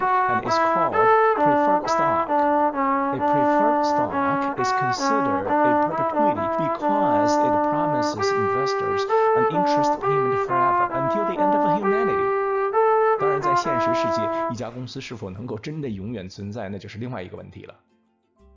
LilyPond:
\new Staff \with { instrumentName = "trombone" } { \time 4/4 \tempo 4 = 132 fis'4 e'4 a'4 d'4 | e'4 d'4 cis'4 d'4~ | d'4 cis'4 fis'4 cis'4 | d'4 e'8 d'8 e'4 d'4~ |
d'2 g'2 | a'4 d'4 g'4 f'4 | e'4 d'4 g'2 | a'4 g'8 f'8 e'2 | }